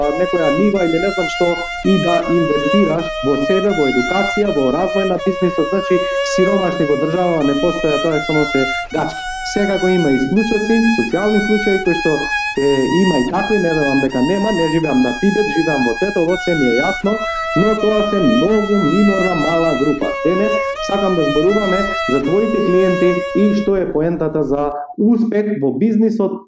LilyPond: \new Staff \with { instrumentName = "violin" } { \time 4/4 \tempo 4 = 81 cis''4 f''4. dis''8 cis''4 | dis''4 f''4 dis''4 cis''4~ | cis''2 dis''4 f''4 | fis''2 gis''4 fis''4 |
gis''4 ais''4 gis''4 ais''4 | gis''2 fis''4 e''4 | dis''4 e''2 cis''4 | dis''4 e''4 cis''2 | }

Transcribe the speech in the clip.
некоја нива или не знам што и да инвестираш во себе, во едукација, во развој на бизнисот. Значи, сиромашни во држава не постоја, тоа е само се гачки. Секако има и исклучоци, социјални случаи кои што е, има и такви, не велам дека нема, не живеам на Тибет, живеам во Тетово, се ми е јасно, но тоа се многу минорна мала група. Денес сакам да зборуваме за твоите клиенти и што е поентата за успех во бизнисот,